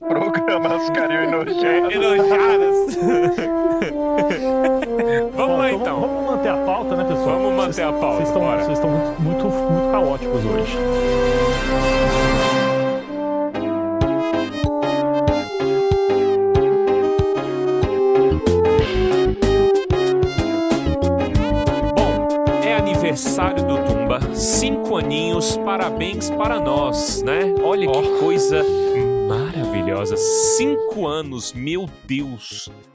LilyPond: \new Staff \with { instrumentName = "horn" } { \time 4/4 \tempo 4 = 62 e'4. f'8 g'4 f'8 e'8 | d'8 c'8 ais8 c'8 cis'4 c'4 | d'4. c'4 b16 a16 b4 | c'4. d'8 e'4 d'4 |
g'2 fis'8 g'8 a'8 fis'8 | g'8 fis'8 e'8 cis'8 d'2 | cis'4 a2 d'4 | g'2~ g'8 e'8 a'4 | }